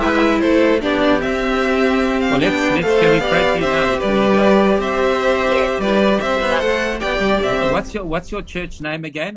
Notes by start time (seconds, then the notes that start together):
0.00 G#3 E4 B4 E5
0.40 A3 A4 C5
0.80 B3 D4 G4 D5
1.19 C4 E5
2.20 F5
2.40 B3 D4 G5
2.81 A3 A4 C5 F5
3.18 B3 G4 D5
3.59 C4 C5 E5
3.98 G3 B4 D5
4.78 C4 C5 E5
5.78 G3 B4 D5
6.20 C4 C5 E5
6.41 B3
6.58 A3 A4 F#5
6.99 B3 G4 D5 G5
7.19 G3
7.42 C4 E5
7.60 C5